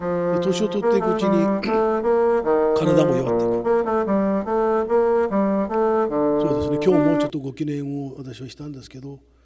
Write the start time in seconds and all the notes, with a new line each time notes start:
0.00 F3
0.81 A#3
0.99 A3
1.20 G3
1.66 A3
2.02 A#3
2.43 D#3
2.82 F3
3.24 A#2
3.63 A#3
3.84 A3
4.06 G3
4.44 A3
4.88 A#3
5.29 G3
5.68 A3
6.08 D3
6.89 D4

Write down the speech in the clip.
で年を取っていくうちに体も弱っていく。そうですね。今日もちょっとご記念を私はしたんですけど